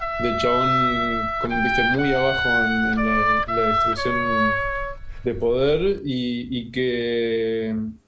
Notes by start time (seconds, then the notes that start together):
0.00 E5
1.49 G5
1.97 F#5
2.96 D5
3.47 E5
3.96 C#5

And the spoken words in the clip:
de chabón, como, viste, muy abajo en, en la, la distribución de poder y, y que